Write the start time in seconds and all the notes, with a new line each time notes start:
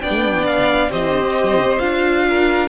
0.00 B3 D4 D5 G5
0.45 F5
0.89 C4 G4 C5 D#5
1.78 D4 F4 F5
2.29 A#4